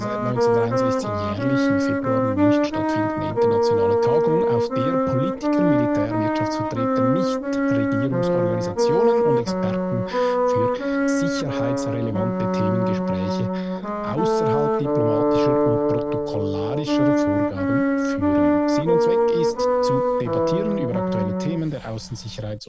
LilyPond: \new Staff \with { instrumentName = "bassoon" } { \time 4/4 \tempo 4 = 89 gis8 ais8 c'8 gis8 cis'4 c'8 d'8 | dis'4 ais2 c'4 | d'4 dis'4 c'4 cis'4 | f4 ais4 fis4 b4 |
cis'4 cis4 fis2~ | fis8 gis8 a4 d2~ | d4 d'4 cis'4 d'4 | ais4 b4 e4 fis4 | }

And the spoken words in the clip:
seit 1963 jährlich im Februar in München stattfindende internationale Tagung, auf der Politiker, Militär, Wirtschaftsvertreter, Nichtregierungsorganisationen und Experten für sicherheitsrelevante Themengespräche außerhalb diplomatischer und protokollarischer Vorgaben führen. Sinn und Zweck ist zu debattieren über aktuelle Themen der Außensicherheits-